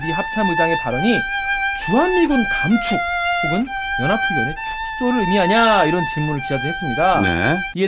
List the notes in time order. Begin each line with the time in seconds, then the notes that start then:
0.00 A5
0.90 G5
1.80 A5
2.29 G5
2.70 F5
3.66 G5
4.55 A5
6.37 G5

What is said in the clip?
미 합참 의장의 발언이 주한미군 감축 혹은 연합훈련의 축소를 의미하냐 이런 질문을 기자들이 했습니다. 네. 이에